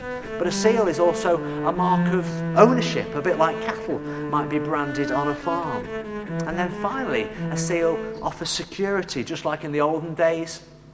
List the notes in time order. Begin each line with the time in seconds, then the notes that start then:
0.00 B3
0.25 A3
0.43 G3
0.89 A3
1.32 D3
1.75 F3
2.18 E3
3.03 A3
3.92 D3
4.75 D4
5.41 C#4
5.63 B3
5.85 A3
6.05 G#3
6.28 E3
6.50 F#3
6.69 G#3
6.92 A3
7.36 E3
7.79 A3